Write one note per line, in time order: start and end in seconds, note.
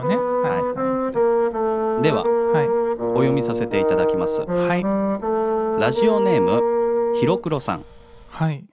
0.00 0.74 B3
0.75 1.12 C4
1.13 1.51 A#3
1.52 2.21 A3
2.21 2.95 A#3
2.97 3.69 A#2
3.69 4.43 D#3
4.46 4.81 F3
4.81 5.18 G3
5.20 5.94 A3
5.94 7.42 A#3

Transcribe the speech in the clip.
はい。ははいいはい。では、はい。お読みさせていただきます。はい。ラジオネーム、ひろくろさん。はい。